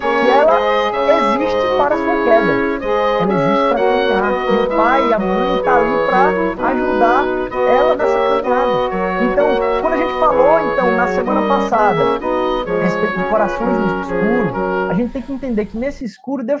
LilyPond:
<<
  \new Staff \with { instrumentName = "oboe" } { \time 4/4 \tempo 4 = 128 cis''4 dis''4 e''4 dis''4 | cis''2 dis''4 e''4 | fis''4 dis''4 e''4 dis''4 | cis''2 b'2 |
dis''4 e''4 dis''4 cis''4 | fis''8 e''8 dis''4 cis''2 | dis''4 e''4 dis''4 cis''4~ | cis''8 b'8 ais'4 gis'4 ais'4 | }
  \new Staff \with { instrumentName = "horn" } { \time 4/4 gis'8 g'8 c''4 cis''4 c''4 | gis'2 c''4 cis''4~ | cis''4 b'4. ais'8 b'4~ | b'4 ais'4 fis'2 |
b'4 cis''4 b'4 ais'8 b'8 | cis''4 b'2 ais'8 gis'8 | ais'4 gis'4 fis'4 gis'4 | fis'8 f'8 fis'4 gis'4 fis'4 | }
  \new Staff \with { instrumentName = "saxophone" } { \time 4/4 cis'4 gis'2~ gis'8 fis'8 | e'2 gis'2 | fis'2 e'4 fis'4 | gis'4 fis'8 e'8 dis'2 |
fis'4 g'4 fis'2~ | fis'2 gis'4 fis'4 | dis'8 cis'8 b8 cis'8 dis'4 gis4 | cis'1 | }
  \new Staff \with { instrumentName = "bassoon" } { \time 4/4 ais4 gis4 cis4 gis,4 | cis4 cis'4 gis4 cis'4 | ais4 b8 ais8 gis4 fis4 | e4 fis4 b,2 |
b4 ais4 b4 fis4 | ais4 b4 e4 fis4 | g4 gis8 ais8 b4 f4 | cis4 fis4 f4 fis4 | }
>>